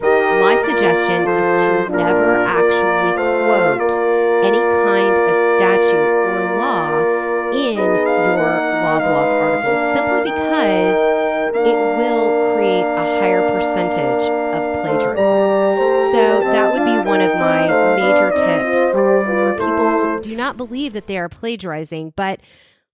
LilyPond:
<<
  \new Staff \with { instrumentName = "trumpet" } { \time 4/4 \tempo 4 = 95 dis''4 d''4 c''4 ais'4 | d''4 f''4 d''2~ | d''1~ | d''16 dis''8 f''8 fis''4 f''4.~ f''16~ |
f''16 g''2 f''4.~ f''16~ | f''1 | ais''2 a''4 g''4 | f''4 dis''4 d''4 c''4 | }
  \new Staff \with { instrumentName = "horn" } { \time 4/4 ais'2 a'4 f'4 | ais'4 c''4 ais'2~ | ais'1~ | ais'16 gis'4 ais'4 b'4 ais'8.~ |
ais'1~ | ais'2.~ ais'8 c''8 | d''4 c''8 ais'16 d''16 dis''8 f''8 ais'8 dis''8 | c''8 d''4 c''4 b'8 a'4 | }
  \new Staff \with { instrumentName = "horn" } { \time 4/4 g'4 f'2 d'4 | f'1~ | f'1~ | f'16 dis'2. d'8.~ |
d'16 dis'2 d'4.~ d'16~ | d'1 | g'2~ g'8 f'8 dis'4~ | dis'8 d'8 dis'8 f'8 g'8 f'8 e'4 | }
  \new Staff \with { instrumentName = "bassoon" } { \time 4/4 dis4 ais4 f4 ais,4 | ais4 a4 ais2~ | ais1~ | ais16 b4 ais4 gis4 ais8.~ |
ais16 dis2 ais4.~ ais16~ | ais2.~ ais8 a8 | g4 a8 ais8 c'8 d'8 dis'8 c'8 | a8 b8 c'4 g4 a4 | }
>>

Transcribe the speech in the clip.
My suggestion is to never actually quote any kind of statute or law in your law blog articles simply because it will create a higher percentage of plagiarism. So that would be one of my major tips where people do not believe that they are plagiarizing, but